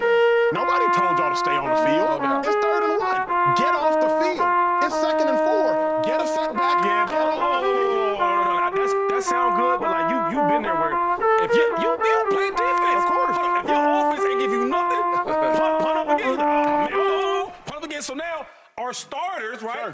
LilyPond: \new Staff \with { instrumentName = "trombone" } { \time 4/4 \tempo 4 = 110 ais'4 f'2 dis'4 | cis'8 gis'4 fis'8 f'4 dis'4 | f'4 dis'2. | f'4 dis'8 f'8 g'4 f'4 |
g'4 f'4 e'4 d'8 e'8 | f'8 a'8 ais'8 e'8 a'8 g'8 f'4~ | f'4 d'4 g'4 f'4 | dis'4. d'16 c'16 d'4 g'4 | }